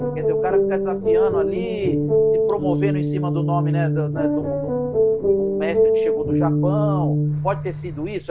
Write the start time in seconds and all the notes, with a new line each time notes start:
0.00 B3
0.22 A3
0.49 G3
1.04 A3
1.30 G3
1.54 F#3
1.84 D3
2.08 A3
2.58 D3
4.15 D4
4.43 C#4
4.67 B3
4.93 A3
5.22 G3
5.73 A3
6.26 D3